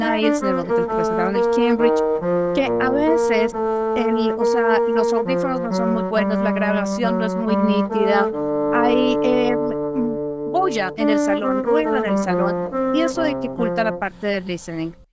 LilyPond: \new Staff \with { instrumentName = "bassoon" } { \time 4/4 \tempo 4 = 137 dis'8 d'8 c'8 ais8 a4 ais4 | dis4 f4 ais,4 ais4 | a2 ais2 | f4 fis4 g2 |
fis4 g4 a4 d4~ | d1~ | d4 d'4 c'8 ais8 a8 g8 | f4 c'4 c4 f4 | }